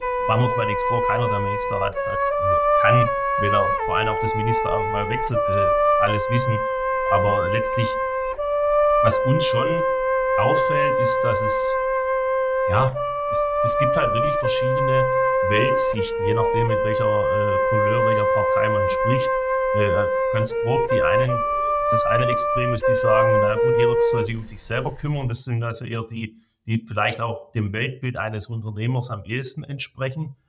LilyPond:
\new Staff \with { instrumentName = "flute" } { \time 4/4 \tempo 4 = 79 b'2~ b'8 cis''8 d''4 | cis''4 a'2 d''4 | c''2. d''4 | c''1~ |
c''4 d''2 c''4~ | c''4 ais'4 c''2~ | c''2. ais'8 c''8 | d''2 c''4 ais'4 | }